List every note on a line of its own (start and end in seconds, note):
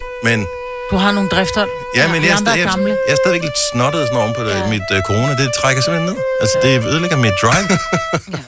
0.00 2.71 B4
2.74 3.40 C5
3.40 4.76 D5
4.79 5.45 E5
5.45 6.13 D5
6.15 6.81 C5
6.81 7.48 D5
7.48 8.17 E5